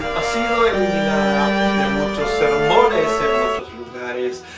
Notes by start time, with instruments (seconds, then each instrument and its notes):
0.00 cello A#3, viola A#4, violin D5 F5
0.72 cello G3, violin G5
2.17 cello A3, viola A4, violin F5
2.89 violin C#5 E5